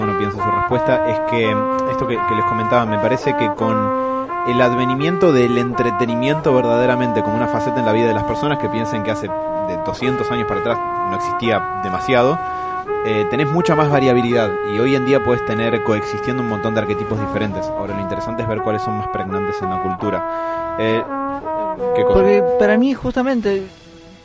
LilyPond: \new Staff \with { instrumentName = "trombone" } { \time 4/4 \tempo 4 = 84 g'8 f'8 dis'4 c'4 f'4 | dis'8 d'8 c'4 f'4 g'4 | f'8 dis'8 d'2.~ | d'4 dis'4 gis'4 f'4 |
fis'2 gis'4 a'8 fis'8 | gis'1 | cis'8 dis'8 e'4 fis'4 gis'8 fis'8 | e'4. cis'8 dis'8 b4. | }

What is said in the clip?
uno piense su respuesta, es que mm, esto que, que les comentaba, me parece que con el advenimiento del entretenimiento verdaderamente como una faceta en la vida de las personas que piensen que hace de 200 años para atrás no existía demasiado, eh, tenés mucha más variabilidad y hoy en día puedes tener coexistiendo un montón de arquetipos diferentes. Ahora lo interesante es ver cuáles son más pregnantes en la cultura. Eh, ¿Qué cosa? Porque para mí, justamente,